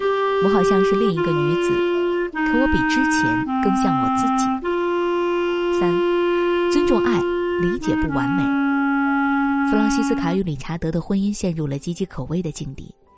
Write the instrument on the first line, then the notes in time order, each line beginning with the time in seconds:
clarinet
0.00 G4
1.14 F4
2.33 D#4
3.45 C4
4.61 F4
7.79 D#4
8.07 C#4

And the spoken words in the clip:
：“我好像是另一个女子，可我比之前更像我自己。”三，尊重爱。理解不完美，弗朗西斯卡与理查德的婚姻陷入了岌岌可危的境地，